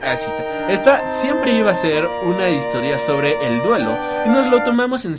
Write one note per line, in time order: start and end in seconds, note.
0.00 0.48 D#4
0.00 1.90 D#4
0.00 0.96 A#4
0.00 0.95 G5
0.48 0.95 D4
0.95 1.90 C4
0.95 1.91 C5
0.95 1.91 A5
1.90 3.80 A#3
1.90 3.79 F4
1.90 4.75 D5
1.90 3.79 A#5
3.79 4.75 B3
3.79 4.75 D4
3.79 4.26 G5
4.27 4.75 F5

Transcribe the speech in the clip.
Así está. Esta siempre iba a ser una historia sobre el duelo y nos lo tomamos en